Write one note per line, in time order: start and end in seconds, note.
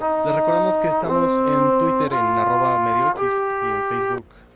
0.00 1.05 D#4
1.07 2.10 C4
2.10 3.15 F4
3.16 4.18 G4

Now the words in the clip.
Les recordamos que estamos en Twitter en arroba medio X y en Facebook